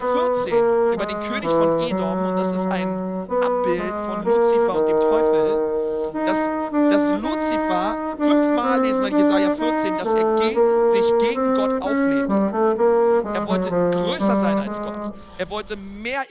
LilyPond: \new Staff \with { instrumentName = "bassoon" } { \time 4/4 \tempo 4 = 127 b4 ais4 gis4 e4 | fis2. b4 | gis4 ais4 dis2~ | dis4 dis'4~ dis'16 d'4 dis'8.~ |
dis'4~ dis'16 d'4 c'4 d'8.~ | d'16 dis'4 a4 ais4.~ ais16 | c'4 cis'4 g8 a8 ais4 | gis8 fis8 f4 g4 gis4 | }